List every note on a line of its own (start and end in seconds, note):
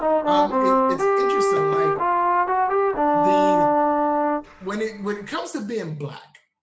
0.00 0.24 D#4
0.24 0.49 D4
0.51 0.98 C4
0.98 1.96 G4
1.99 2.47 F4
2.47 2.69 F#4
2.69 2.94 G4
2.96 4.43 D4